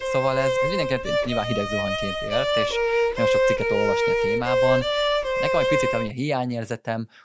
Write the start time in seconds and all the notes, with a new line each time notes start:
0.00 C5
1.04 D5
1.28 D#5
2.30 D5
2.70 A#4
3.15 C5
3.57 A#4
4.44 C5
4.81 D5
5.23 C5